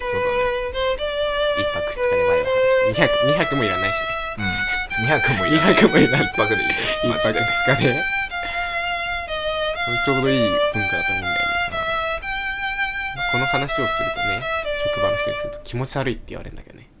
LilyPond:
\new Staff \with { instrumentName = "violin" } { \time 4/4 \tempo 4 = 123 b'4. c''8 d''2 | b'4 c''4 d''4 e''4~ | e''4 fis''4 g''4 e''4 | fis''4 g''4 dis''4 f''4 |
g''4 f''2 dis''4 | f''4 d''4 g''4 f''4 | e''4 g''2 f''4 | e''4 f''8 e''8 d''2 | }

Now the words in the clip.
そうだね 1泊2日でワイワイ話して2泊2泊もいらないしね。うん。2泊もいらない。2泊もいらない。一泊でいいね1泊マジで。2日で？ちょうどいい文化だと思うんだよね、あまあこの話をするとね職場の人にすると気持ち悪いって言われるんだけどね。